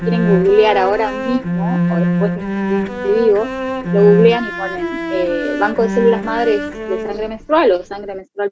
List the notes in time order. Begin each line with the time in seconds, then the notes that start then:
0.00 F3
0.46 B3
0.93 C4
1.43 F3
2.38 G3
2.87 B3
3.38 C4
3.84 F3
4.31 F4
4.78 E4
5.26 D4
5.77 G3
6.23 D4
6.72 A3